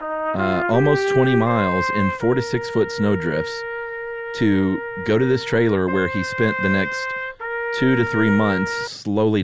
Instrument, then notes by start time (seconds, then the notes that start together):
trumpet
0.00 D#4
0.38 F4
0.72 G4
1.45 C5
2.20 A#4
5.87 C5
7.40 A#4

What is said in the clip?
uh, almost 20 miles in four to six foot snow drifts to go to this trailer where he spent the next two to three months slowly